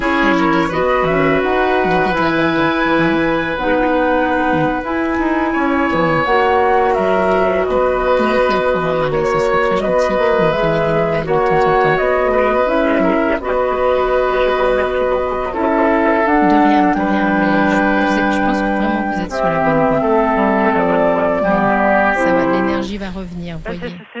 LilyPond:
<<
  \new Staff \with { instrumentName = "flute" } { \time 4/4 \tempo 4 = 84 cis''4 dis''8 e''8 fis''4 gis''4~ | gis''4 fis''4.~ fis''16 gis''4~ gis''16~ | gis''8. fis''4 e''4 dis''4~ dis''16~ | dis''8. cis''4 dis''4 e''4 fis''16~ |
fis''8. dis''4 e''4 dis''4~ dis''16~ | dis''4.~ dis''16 e''4 fis''4 g''16~ | g''2. e''4~ | e''4 d''2 c''4 | }
  \new Staff \with { instrumentName = "oboe" } { \time 4/4 gis'8 ais'8 b'2.~ | b'2.~ b'8. cis''16~ | cis''4.~ cis''16 ais'4 b'4~ b'16~ | b'8. cis''4 b'2 cis''16~ |
cis''4~ cis''16 b'4 ais'8 b'4~ b'16~ | b'4.~ b'16 a'2 b'16~ | b'2. g'4 | a'2 g'2 | }
  \new Staff \with { instrumentName = "clarinet" } { \time 4/4 e'4 fis'2 e'4~ | e'4 dis'4.~ dis'16 e'4~ e'16~ | e'8. fis'2.~ fis'16~ | fis'2~ fis'8. gis'4 fis'16~ |
fis'4.~ fis'16 e'4 fis'4~ fis'16~ | fis'4.~ fis'16 e'4 d'4~ d'16~ | d'2. c'4~ | c'2 b4 e'4 | }
  \new Staff \with { instrumentName = "bassoon" } { \time 4/4 cis'4 b8 cis'8 dis'4 e'4 | e4 b4.~ b16 e'8 dis'8 cis'16~ | cis'16 b8 ais4 fis4 b4~ b16~ | b8. ais4 b8 ais8 gis4 ais16~ |
ais8. b4 cis'4 b4~ b16~ | b4.~ b16 cis'4 d'4 g16~ | g2. c'8 b8 | a8 g8 f4 g4 c4 | }
>>